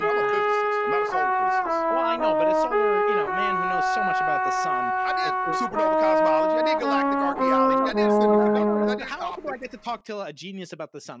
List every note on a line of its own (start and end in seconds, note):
0.00 1.09 G#4
1.11 1.65 F#4
1.65 2.19 E4
2.19 2.70 D#4
2.70 3.25 G#4
3.26 5.71 F#4
5.74 6.81 D#4
6.81 7.36 C#4
7.37 7.92 C4
7.92 9.01 G#3